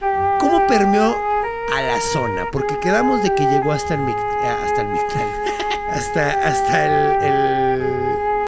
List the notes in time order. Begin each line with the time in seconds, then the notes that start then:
0.01 G4
1.08 G#4
1.43 A#4
2.55 G#4
3.25 G4
3.61 G#4
6.32 G4
7.79 G#4